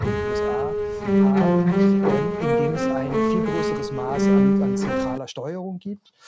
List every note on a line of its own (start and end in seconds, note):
0.03 1.06 G#3
1.06 1.39 G3
1.39 1.70 F3
1.70 2.05 G3
2.08 2.40 G#3
2.40 2.74 A#3
2.74 3.09 C4
3.12 3.44 A3
3.44 4.13 G#3
4.14 4.83 G3
4.87 5.18 C4